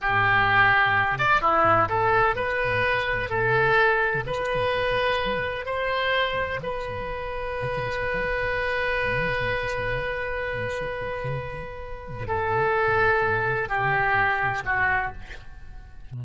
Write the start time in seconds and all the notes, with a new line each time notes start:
0.01 G4
1.18 D5
1.41 E4
1.89 A4
2.35 B4
3.29 A4
4.26 B4
5.65 C5
6.62 B4
12.27 A4
13.68 G4
14.65 F#4